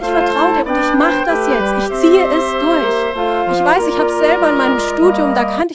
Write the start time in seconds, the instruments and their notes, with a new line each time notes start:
0.00 bassoon A3, clarinet F4, oboe C5, flute F5
0.33 clarinet E4, flute A5
0.62 bassoon B3, clarinet D4, oboe D5, flute G5
0.99 oboe C5
1.26 bassoon A3, clarinet G4, oboe B4
1.58 bassoon G3
1.89 bassoon C4, oboe C5, flute E5
2.81 bassoon A#3
3.14 bassoon A3, clarinet F4, flute F5
3.45 bassoon F3
3.75 bassoon A#3, oboe A#4, flute D5
4.39 bassoon G#3
4.99 bassoon G3, clarinet A#3, flute D#5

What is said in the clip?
ich vertraue dir und ich mache das jetzt, ich ziehe es durch. Ich weiß, ich habe selber in meinem Studium, da kannte